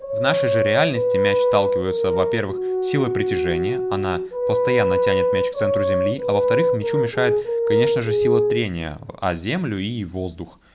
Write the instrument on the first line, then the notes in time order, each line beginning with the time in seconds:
horn
0.00 C#5
0.93 B4
1.84 A#4
2.46 F#4
4.31 B4
5.54 C#5
6.18 B4
6.80 A#4
7.13 G#4
7.45 A#4
8.04 G#4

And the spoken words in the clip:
В нашей же реальности мяч сталкивается, во-первых, силой притяжения, она постоянно тянет мяч к центру Земли, а во-вторых, мячу мешает, конечно же, сила трения, а Землю и воздух.